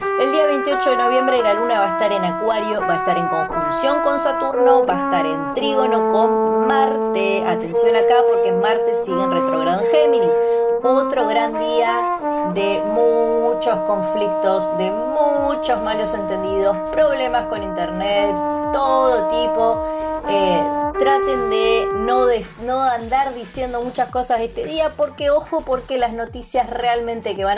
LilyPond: \new Staff \with { instrumentName = "trombone" } { \time 4/4 \tempo 4 = 86 g'4 fis'4 e'2 | fis'4 e'4. b8 cis'4 | a2. ais4~ | ais4 c'4 ais4. c'8 |
d'8 dis'8 f'8 d'8 dis'2~ | dis'1~ | dis'2 d'4 dis'4~ | dis'4 d'4 g'2 | }